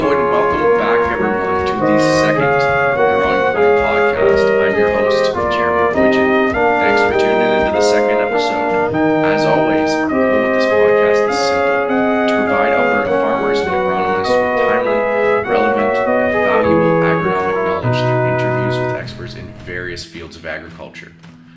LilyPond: <<
  \new Staff \with { instrumentName = "trumpet" } { \time 4/4 \tempo 4 = 101 cis''2. dis''4 | f''4 fis''4 f''4 dis''4~ | dis''4 d''4 dis''4 f''4 | g''4 f''2 g''4~ |
g''4 dis''2 f''4 | fis''4 f''4 fis''2 | dis''4 e''4 fis''8 e''8 dis''4 | cis''2 b'2 | }
  \new Staff \with { instrumentName = "horn" } { \time 4/4 gis'4 ais'2 c''4 | cis''4. c''8 cis''2 | c''4 ais'4 g'4 ais'4~ | ais'4 c''4 ais'2~ |
ais'4 c''2 cis''4 | dis''4 cis''2 b'8 ais'8 | b'2 cis''4. b'8~ | b'4 ais'4 fis'2 | }
  \new Staff \with { instrumentName = "trombone" } { \time 4/4 f'2 fis'2 | gis'4 fis'4 gis'4 ais'4 | gis'8 g'8 f'4 dis'4 d'4 | dis'2 d'4 dis'4~ |
dis'4 g'4 gis'2~ | gis'2 cis'4 fis'4~ | fis'4 gis'4 fis'4. gis'16 a'16 | gis'4 fis'8 e'8 dis'2 | }
  \new Staff \with { instrumentName = "tuba" } { \time 4/4 cis'4 ais4 fis4 dis4 | cis4 ais4 gis4 g4 | gis4 ais4 c'4 ais8 gis8 | g4 gis4 ais4 dis4 |
dis'4 c'4 gis4 cis'4 | c'4 cis'8 b8 ais8 gis8 fis4 | b8 ais8 gis4 ais4 b4 | e4 fis4 b,2 | }
>>